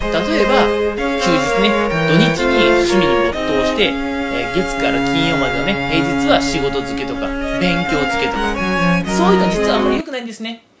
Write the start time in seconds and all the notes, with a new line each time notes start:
0.00 G#3 G#4 C5 D#5
0.97 C#4 C#5 F5
1.19 C4
1.43 A#3 A#4
1.66 G#3
1.89 E3 G5
2.36 A3 F4 C5 F5
2.85 A#3 A#4 C#5
3.32 C4 D#4 G#4 D#5
3.78 C#4 F5
4.77 C#3
7.14 C#4
7.40 D#5
7.61 F5
7.86 C4
8.09 A#3 A#4
8.34 G#3 F#5
8.53 F#3 C#5 G#5
8.78 F3
9.03 F#3 A#4 D#5
9.52 G#3 C4 G#4
9.75 F#4